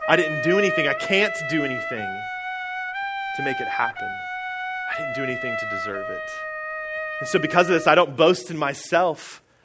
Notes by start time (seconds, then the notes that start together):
0.00 D#5
0.97 E5
1.96 F#5
2.93 G5
3.95 F#5
4.92 E5
5.93 D#5